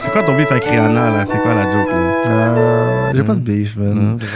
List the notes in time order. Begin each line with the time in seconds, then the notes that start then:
0.00 C#4 E4 A4 E5
0.62 D4 F#5
0.94 E4 G5
1.24 D#4 F#4 B4 A5
1.86 E4 G#5
2.52 A3 C#5 A5